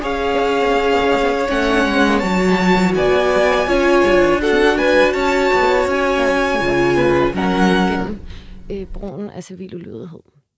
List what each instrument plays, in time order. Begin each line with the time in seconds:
0.00 cello C#4, viola G#4, violin C#5 F5
1.48 cello A3, viola C#4, violin F#5
1.85 cello G#3
2.18 cello F#3, viola F#4, violin A5
2.94 cello B3, violin D5 G#5
3.67 cello C#4, viola F4, violin C#5
4.07 cello D4
4.41 viola F#4, violin A4 F#5
4.77 violin B4 G#5
5.12 cello C#4, violin C#5 A5
5.53 cello B3
5.86 cello C#4, violin G#5
6.60 cello C#3, viola F4
6.95 violin B4
7.32 cello F#3, viola C#4, violin A#4 F#5